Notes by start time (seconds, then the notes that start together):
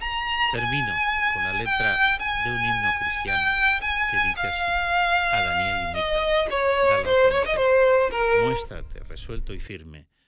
0.00 A#5
0.56 G#5
1.64 G5
2.19 G#5
3.26 G5
3.81 G#5
4.36 F5
5.94 D#5
6.50 C#5
7.05 C5
7.31 C#5
7.45 D#5
7.56 C5
8.11 A#4